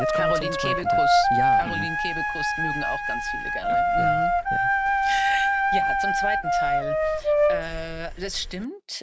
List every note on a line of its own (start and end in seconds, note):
0.00 0.40 D#5
0.41 0.81 C#5
0.84 1.23 F5
1.23 1.63 G5
1.64 3.62 G#5
3.62 4.42 F5
4.44 6.43 G5
6.43 6.80 F5
6.80 7.20 D#5
7.23 7.63 D5